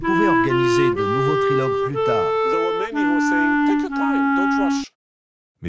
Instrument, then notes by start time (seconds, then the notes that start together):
clarinet
0.02 E4
0.48 F4
0.94 G4
1.93 A4
2.92 D4
3.88 C#4